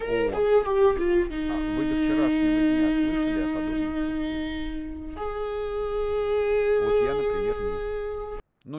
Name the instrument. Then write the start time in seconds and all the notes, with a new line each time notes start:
viola
0.00 A#4
0.33 G#4
0.64 G4
0.97 F4
1.30 D#4
5.16 G#4